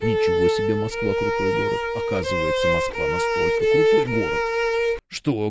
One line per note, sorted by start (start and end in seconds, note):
0.00 0.90 A4
0.90 2.23 A#4
2.23 2.91 C5
2.93 3.60 A#4
3.60 4.05 A4
4.06 4.96 A#4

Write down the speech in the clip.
Ничего себе, Москва крутой город. Оказывается, Москва настолько крутой город. Что,